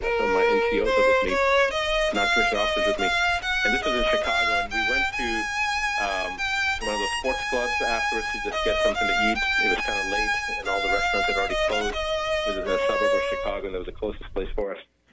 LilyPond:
\new Staff \with { instrumentName = "violin" } { \time 4/4 \tempo 4 = 141 ais'2 c''4 cis''4 | dis''4 f''4 dis''4 f''4 | fis''4 dis''4 f''4 g''4 | gis''2. g''4 |
ais''4 gis''2. | dis''4 f''4 g''4 gis''4~ | gis''4 f''2 dis''8 f''16 fis''16 | dis''4.~ dis''16 cis''2~ cis''16 | }